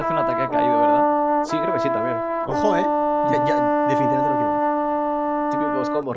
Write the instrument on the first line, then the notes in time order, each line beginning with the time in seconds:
trombone
0.00 E4
0.50 D4
1.48 E4
2.51 D4